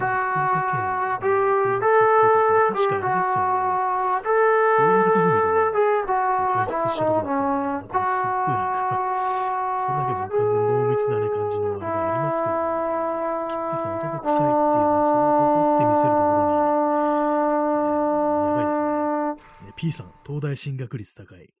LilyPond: \new Staff \with { instrumentName = "trombone" } { \time 4/4 \tempo 4 = 99 fis'2 g'4 a'4~ | a'8 g'8 fis'2 a'4~ | a'4. gis'8 fis'4 e'8 dis'8 | cis'4 fis'2.~ |
fis'4 gis'2~ gis'8 e'8~ | e'2.~ e'8 d'8~ | d'1~ | d'1 | }